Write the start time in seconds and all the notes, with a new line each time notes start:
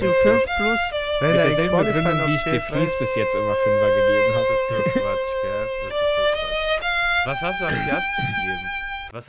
0.01 C5
0.47 F5
0.91 D5
1.82 E5
2.72 C5
5.90 D5
6.34 D#5
6.81 F5
7.27 G5